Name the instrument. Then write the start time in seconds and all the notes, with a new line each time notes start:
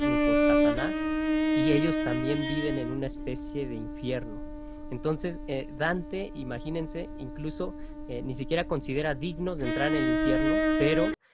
viola
0.00 D4
0.76 D#4
2.97 D4
9.64 D#4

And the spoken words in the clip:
ni por Satanás, y ellos también viven en una especie de infierno. Entonces, eh, Dante, imagínense, incluso ni siquiera considera dignos de entrar en el infierno, pero